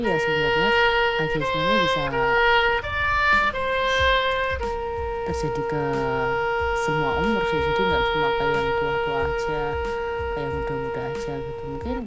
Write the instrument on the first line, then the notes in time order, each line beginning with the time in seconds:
oboe
0.03 A#4
1.39 C5
2.11 A#4
2.82 D5
3.53 C5
4.59 A#4